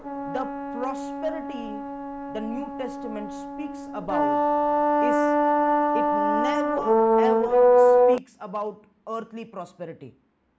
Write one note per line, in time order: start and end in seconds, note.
0.00 4.08 C#4
4.08 6.81 D4
6.84 7.49 A3
7.49 8.17 B3